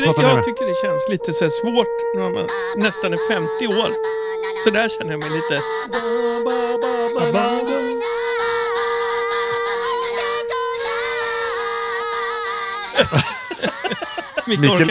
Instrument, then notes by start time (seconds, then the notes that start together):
horn
0.00 A#4
0.56 C5
1.19 A#4
2.94 A4
5.28 A#4
5.56 A4
5.89 A#4